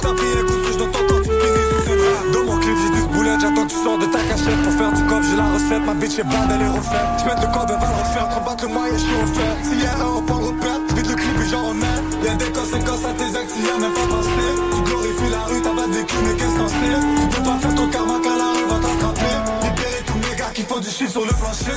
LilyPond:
\new Staff \with { instrumentName = "clarinet" } { \time 4/4 \tempo 4 = 97 fis'4. g'8 a'4 g'8 fis'8 | e'4 d'4 e'4 d'4~ | d'2 c'4 ais4~ | ais2 dis'4. d'8 |
dis'1~ | dis'2 f'2~ | f'4 e'4 f'8 e'8 d'4 | c'8 d'8 e'2 a4 | }